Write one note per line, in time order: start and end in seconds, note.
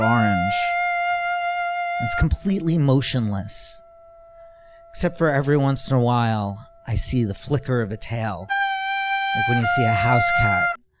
0.00 2.26 F5
2.26 8.49 E5
8.49 9.62 G5
9.62 10.75 F5